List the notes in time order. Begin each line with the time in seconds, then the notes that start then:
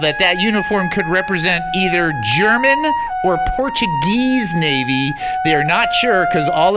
0.00 G#5
1.54 F#5
2.08 G#5
2.56 A#5
3.07 F#5
3.63 A#5
4.15 G#5
5.17 F#5
5.68 F5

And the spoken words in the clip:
that that uniform could represent either German or Portuguese Navy. They are not sure because all